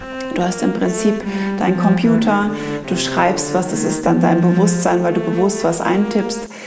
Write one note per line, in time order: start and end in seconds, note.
0.00 0.39 C4
0.42 0.81 A#3
0.81 1.21 A3
1.24 1.64 G3
1.66 2.04 F3
2.04 2.21 E3
2.21 2.42 D#3
2.45 2.83 D3
2.83 3.24 C3
3.26 3.63 D3
3.63 4.03 D#3
4.05 4.85 F3
4.85 5.66 A3
5.66 6.46 A#3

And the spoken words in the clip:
Du hast im Prinzip deinen Computer, du schreibst was, das ist dann dein Bewusstsein, weil du bewusst was eintippst.